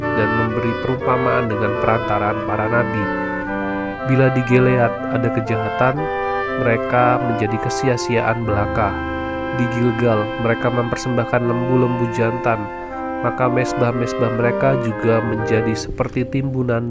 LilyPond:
<<
  \new Staff \with { instrumentName = "flute" } { \time 4/4 \tempo 4 = 121 d''2 e''4 d''4 | e''8 d''8 c''2 b'4 | e''4 d''4 e''4 f''4 | g''4 e''4 f''4 g''4 |
a''4 g''2.~ | g''2. a''4~ | a''2 g''4 f''4 | dis''4 d''4 c''4 ais'4 | }
  \new Staff \with { instrumentName = "oboe" } { \time 4/4 a'4 b'4 cis''4 b'4~ | b'4 a'2 g'4~ | g'2. c''4 | d''4. c''4 b'8 c''4~ |
c''1~ | c''1~ | c''2.~ c''8 b'8 | c''4 ais'4 gis'4 g'4 | }
  \new Staff \with { instrumentName = "clarinet" } { \time 4/4 fis'2 g'4 fis'4 | e'2 d'2 | c'4 g4 c'4 a'4 | g'2 f'4 g'4 |
f'4 e'2.~ | e'2. f'4~ | f'2 e'4 f'4 | g'4. f'8 dis'2 | }
  \new Staff \with { instrumentName = "bassoon" } { \time 4/4 d'4 b4 ais4 b8 a8 | gis4 a8 g8 fis4 g4 | c'4 b4 c'4 a4 | b4 c'4 d'4 e'4 |
f'4 c'2.~ | c'2. f4~ | f4 f'4 c'4 d'4 | c'4 g4 gis4 dis4 | }
>>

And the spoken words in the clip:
dan memberi perumpamaan dengan perantaraan para nabi. Bila di Gilead ada kejahatan, mereka menjadi kesia-siaan belaka. Di Gilgal, mereka mempersembahkan lembu-lembu jantan, maka mesbah-mesbah mereka juga menjadi seperti timbunan